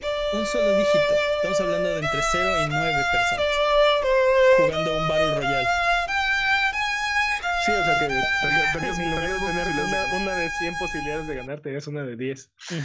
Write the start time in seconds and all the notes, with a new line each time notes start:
0.02 D5
2.01 E5
2.70 F5
3.37 D5
4.02 C5
4.72 D#5
5.41 F5
6.07 G5
6.72 G#5
7.42 F5
8.08 G5
8.78 G#5